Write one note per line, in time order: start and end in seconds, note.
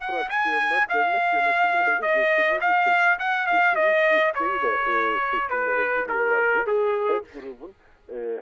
0.00 0.29 F#5
0.29 0.87 G#5
0.89 2.01 F5
2.01 2.59 D#5
2.60 3.18 F5
3.19 3.46 F#5
3.46 3.75 F5
3.75 4.33 D#5
4.35 5.49 C#5
5.49 6.07 B4
6.08 6.66 A#4
6.66 7.24 G#4